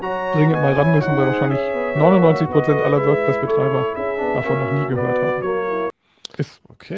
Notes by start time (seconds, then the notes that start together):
0.00 F#3 F#4 C#5 A#5
0.49 B3 D#5 G#5
0.75 C#4 E4 C#5
0.99 D#4 F#4 F#5
1.22 G#4 C5
1.48 C#4 C#5 E5
1.73 B3
1.95 A#3 F#4
2.47 B3 B4 D#5
2.71 A3
2.94 G#3 E4 E5
3.45 A3 A4 C#5
3.93 C#4 G#4 E5
4.16 B3 D4
4.43 A#3 C#4 F#4
4.92 B3 D5
5.41 F#3 A#3 C#5
5.67 E4